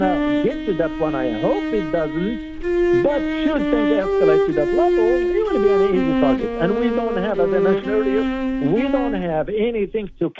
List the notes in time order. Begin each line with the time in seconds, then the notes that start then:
0.00 D4
0.48 D#4
2.62 F4
3.07 D#4
3.57 D4
4.02 G4
4.49 F4
5.46 G4
5.92 C4
6.38 A#3
7.34 G3
7.82 C4
8.74 C#4